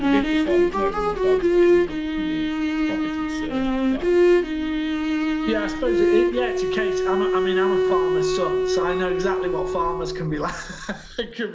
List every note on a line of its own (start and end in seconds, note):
0.00 0.22 C#4
0.22 0.46 D#4
0.47 0.70 F4
0.72 0.93 G4
0.93 1.16 G#4
1.16 1.40 F#4
1.40 1.87 F4
1.88 3.49 D#4
3.49 3.96 C4
4.02 4.43 F4
4.43 5.83 D#4
5.85 6.32 F4
6.33 10.32 F#4